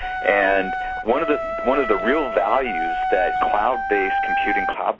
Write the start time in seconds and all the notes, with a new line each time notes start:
0.00 F#5
1.06 E5
2.63 F#5
3.69 G5